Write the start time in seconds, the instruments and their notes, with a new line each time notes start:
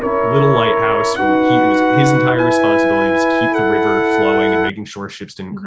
0.00 tuba C#4, trombone E4, horn A#4, trumpet C#5
1.15 tuba D#4, trombone F#4, horn B4, trumpet F#5
2.33 tuba E4, trombone E4, trumpet G#5
3.51 horn A4, trumpet F#5